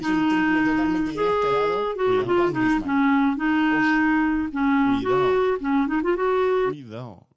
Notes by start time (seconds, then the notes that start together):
0.00 D#4
1.14 G#4
1.95 F#4
2.25 F4
2.51 D#4
2.84 C#4
3.36 D#4
4.52 C#4
5.01 F#4
5.60 C#4
5.87 D#4
6.03 F4
6.16 F#4